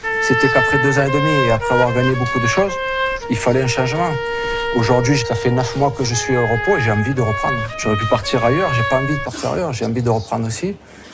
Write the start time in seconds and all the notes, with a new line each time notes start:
0.02 A4
1.06 C5
1.60 A#4
1.86 C5
2.12 C#5
2.67 C5
3.21 A#4
6.11 G#4
7.16 C#5
7.68 D#5
8.22 C#5